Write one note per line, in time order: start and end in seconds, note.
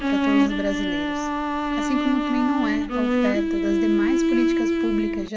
0.00 0.48 C#4
0.49 2.89 D4
2.89 3.34 B3
3.34 5.26 E4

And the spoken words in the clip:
para todos os brasileiros, assim como também não é a oferta das demais políticas públicas de